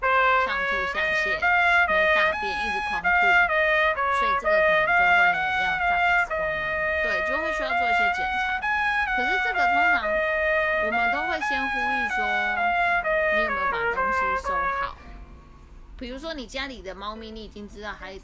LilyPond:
\new Staff \with { instrumentName = "trumpet" } { \time 4/4 \tempo 4 = 129 c''4 cis''4 dis''4 f''4 | dis''4 gis''4. f''4 dis''8~ | dis''8 cis''4 dis''4 f''4 fis''8~ | fis''8 f''4 dis''2~ dis''8~ |
dis''8 f''4 fis''4 gis''4 fis''8~ | fis''8 f''4 dis''2 f''8 | fis''8 gis''4. fis''4 f''4 | dis''4 cis''8 ais'8 c''4 cis''4 | }